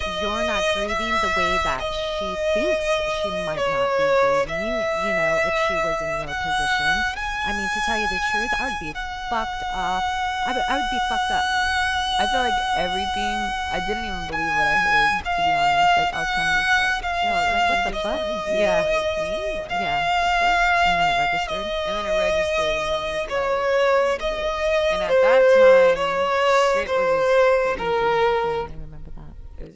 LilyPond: \new Staff \with { instrumentName = "violin" } { \time 4/4 \tempo 4 = 67 dis''4 e''4 dis''2 | cis''4 e''2 fis''4 | gis''2 fis''2~ | fis''1 |
gis''4 f''4 fis''4 f''4 | dis''2 f''2 | dis''2 cis''4 dis''4 | c''4 cis''4 c''4 ais'4 | }